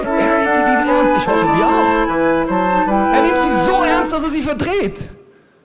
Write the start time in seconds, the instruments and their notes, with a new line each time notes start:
0.00 bassoon C#4, oboe A4, flute E5
0.07 clarinet E4
0.42 clarinet D4, bassoon D4, flute F#5
0.85 bassoon B3, oboe B4, flute G#5
1.24 bassoon A3, clarinet E4, oboe C5, flute A5
1.46 bassoon G#3, oboe D5
1.66 bassoon A3, oboe C5
2.05 bassoon E3, oboe B4, flute G#5
2.46 bassoon F#3, oboe C5, flute A5
2.70 clarinet D#4
2.86 bassoon G3, clarinet E4, oboe B4, flute G5
3.10 bassoon A3
3.27 bassoon B3, flute F#5
3.72 clarinet D#4
3.87 oboe A4